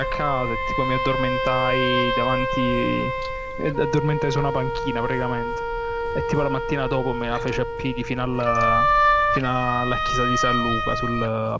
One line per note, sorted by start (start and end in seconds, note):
0.00 3.74 C5
3.74 8.42 A#4
8.44 9.38 D5
9.43 11.28 D#5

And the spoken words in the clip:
a casa e tipo mi addormentai davanti addormentai su una panchina praticamente. E tipo la mattina dopo me la fece a piedi fino alla, fino alla chiesa di San Luca sul-